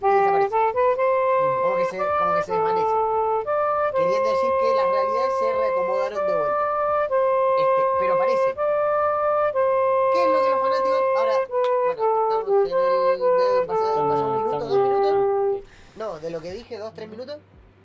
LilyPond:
\new Staff \with { instrumentName = "saxophone" } { \time 4/4 \tempo 4 = 123 g'4 a'8 b'8 c''2 | d''4 a'2 d''4 | c''1~ | c''8 d''2 c''4.~ |
c''4. d''2 c''8~ | c''2.~ c''8 b'8~ | b'8 a'4 g'8 c''4 b'4 | a'2 g'2 | }